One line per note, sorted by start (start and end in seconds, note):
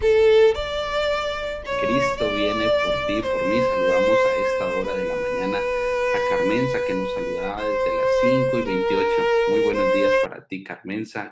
0.01 0.54 A4
0.54 1.62 D5
1.65 2.17 C#5
2.17 3.22 D5
3.22 4.83 C5
4.83 7.54 B4
7.58 8.65 C5
8.65 9.73 A#4
9.73 10.26 C5